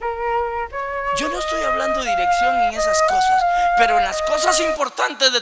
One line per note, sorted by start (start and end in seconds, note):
0.00 0.68 A#4
0.71 1.35 C#5
1.35 2.03 D#5
2.05 2.73 F5
2.75 3.08 D#5
3.08 3.40 F#5
3.40 4.08 F5
4.08 4.76 D#5